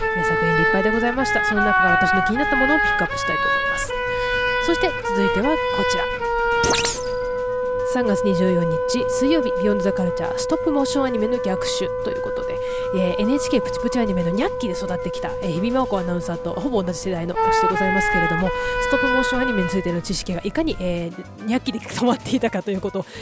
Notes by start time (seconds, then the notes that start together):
0.00 A4
1.18 G#4
1.55 F#4
2.34 G#4
3.09 C#5
3.88 B4
5.03 A#4
5.43 B4
6.19 A#4
6.94 B4
17.35 A4
17.73 G#4
18.44 B4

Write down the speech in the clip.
えー、作品でいっぱいでございました。その中から私の気になったものをピックアップしたいと思います。そして続いてはこちら。3月24日水曜日ビヨンドザカルチャーストップモーションアニメの逆襲ということで、えー、NHK プチプチアニメのニャッキで育ってきた、えー、日比真央子アナウンサーとほぼ同じ世代の私でございますけれどもストップモーションアニメについての知識がいかに、えー、ニャッキで止まっていたかということを